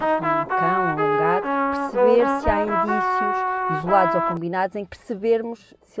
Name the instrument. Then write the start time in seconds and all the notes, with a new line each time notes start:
trombone
0.00 D#4
0.22 E4
0.49 F#4
0.97 G#4
1.43 C#4
1.94 B3
2.19 C#4
2.43 D#4
2.67 E4
2.87 F#4
3.88 E4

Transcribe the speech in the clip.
um cão ou um gato, perceber se há indícios isolados ou combinados em percebermos se